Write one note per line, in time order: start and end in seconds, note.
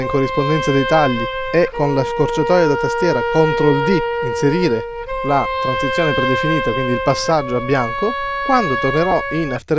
0.00 1.70 C5
1.72 5.06 A#4
5.06 7.33 C5
7.36 9.59 C#5